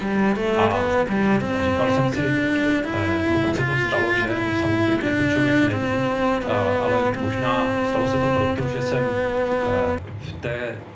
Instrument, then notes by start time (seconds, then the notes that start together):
cello
0.00 G3
0.36 A3
0.71 B3
1.08 G3
1.40 C4
2.15 D4
2.83 E4
3.58 F4
4.28 E4
5.01 D4
5.71 C4
6.42 B3
7.14 C4
8.58 B3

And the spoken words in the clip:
A říkal jsem si, jako proč se to stalo, že samozřejmě to člověk neví, ale možná stalo se to proto, že jsem v té